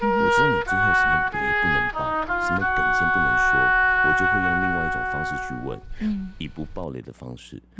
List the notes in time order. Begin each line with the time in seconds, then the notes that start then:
0.00 A#4
0.66 F#4
1.32 G#4
1.93 D#4
2.27 F4
2.59 F#4